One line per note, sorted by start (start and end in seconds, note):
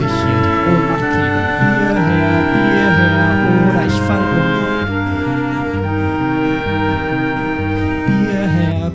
0.00 0.97 C#4
0.00 1.94 A4
0.00 0.97 E5
0.06 1.00 E4
0.99 1.96 D4
0.99 2.91 D4
0.99 1.95 F#5
1.94 2.92 E4
1.94 3.87 A#4
1.94 3.87 G5
2.91 3.88 G3
2.91 4.84 D#4
3.87 4.87 G#3
3.87 4.85 C5
3.87 5.80 F5
4.87 5.83 A#3
4.87 5.83 D4
4.87 8.72 A#4
5.82 7.77 D#3
5.82 8.72 D#4
5.82 8.72 G5
7.78 8.72 D#4